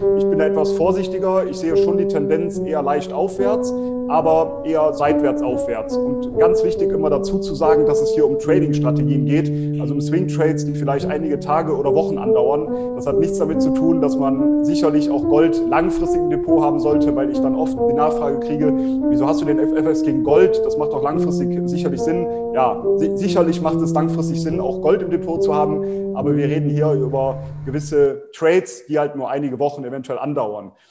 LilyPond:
\new Staff \with { instrumentName = "tuba" } { \time 4/4 \tempo 4 = 71 g4 fis4 g4 fis4 | b4 cis'4 d'8 cis'8 b8 a8 | g4 a4 d2~ | d4 fis4 g8 a8 b8 g8 |
c'4 d'4 e'4 f'8 e'8 | d'8 c'8 ais4 c'8 d'8 dis'4 | a4 f4 ais4 g8 f8 | e4 fis4 g4 d4 | }